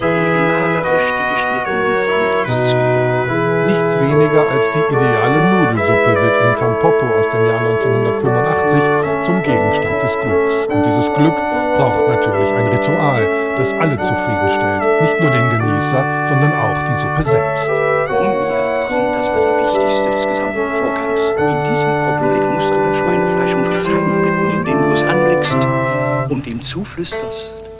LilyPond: <<
  \new Staff \with { instrumentName = "trumpet" } { \time 4/4 \tempo 4 = 73 e''4 dis''4 cis''4 b'4~ | b'4 cis''4 d''4 e''8 d''8 | cis''2 d''4 e''4~ | e''4 fis''2 e''4~ |
e''4 fis''4 e''4 d''4~ | d''4 e''4 fis''2 | e''2 fis''4 b'4~ | b'4 c''4 d''4 e''4 | }
  \new Staff \with { instrumentName = "horn" } { \time 4/4 b'2 ais'4 fis'4 | gis'4 a'2 b'4 | a'1~ | a'2 b'2 |
a'1~ | a'4 cis''8 b'8 cis''4 b'4~ | b'4 a'2 g'4~ | g'2 f'4 e'8 d'8 | }
  \new Staff \with { instrumentName = "trombone" } { \time 4/4 gis'4 fis'4. e'8 dis'4 | e'2 fis'4 e'4~ | e'2 fis'4 cis'8 d'8 | e'8 cis'8 d'2. |
cis'4 d'4. cis'8 fis'4~ | fis'4 a'8 g'8 fis'8 e'8 d'4~ | d'4 cis'4 d'2~ | d'4 g4 a8 b8 c'4 | }
  \new Staff \with { instrumentName = "tuba" } { \time 4/4 e4 b4 fis4 b,4 | e4 a4 gis8 fis8 gis4 | a4. g8 fis8 d8 a8 b8 | cis'8 a8 d'8 cis'8 b8 a8 g4 |
a8 g8 fis8 g8 a4 d4~ | d4 a4 ais4 b8 a8 | g4 a4 d4 g4 | f4 e4 d4 c4 | }
>>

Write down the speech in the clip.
liegen malerisch die geschnittenen Frühlingszwiebeln. Nichts weniger als die ideale Nudelsuppe wird in Tampopo aus dem Jahr 1985 zum Gegenstand des Glücks. Und dieses Glück braucht natürlich ein Ritual, das alle zufriedenstellt. Nicht nur den Genießer, sondern auch die Suppe selbst. Nunmehr kommt das Allerwichtigste des gesamten Vorgangs. In diesem Augenblick musst du das Schweinefleisch um Verzeihung bitten, indem du es anblickst und ihm zuflüsterst,